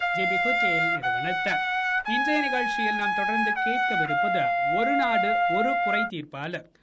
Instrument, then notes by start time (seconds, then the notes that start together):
trumpet
0.00 F5
1.02 F#5
2.04 G#5
3.55 F#5
4.08 F5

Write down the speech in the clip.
ஜெபி ஹோட்டேல் நிறுவனத்தார். இன்றைய நிகழ்ச்சியில் நாம் தொடர்ந்து கேட்கவிருப்பது ஒரு நாடு ஒரு குறை தீர்ப்பாளர்